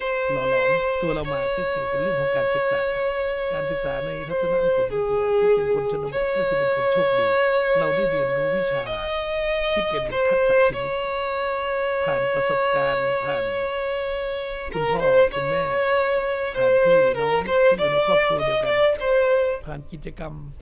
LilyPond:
\new Staff \with { instrumentName = "violin" } { \time 4/4 \tempo 4 = 98 c''2 cis''2~ | cis''2. c''4 | gis'2 cis''2~ | cis''2~ cis''8 dis''4.~ |
dis''8 c''4 cis''2~ cis''8~ | cis''1 | ais'8 c''8 cis''2 c''4 | ais'8 c''8 d''4 dis''8 d''8 c''4 | }